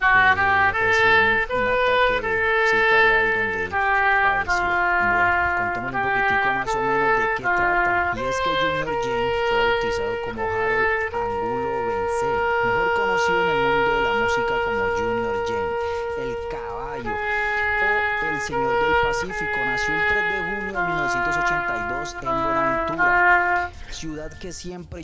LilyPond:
\new Staff \with { instrumentName = "oboe" } { \time 4/4 \tempo 4 = 81 fis'8 g'8 a'4 b'4 a'4~ | a'4 g'4 f'2 | g'4 a'4 f'4 c''4 | ais'2 a'4 ais'4~ |
ais'1~ | ais'2. gis'4~ | gis'4 ais'4 gis'2 | f'2 e'4 f'4 | }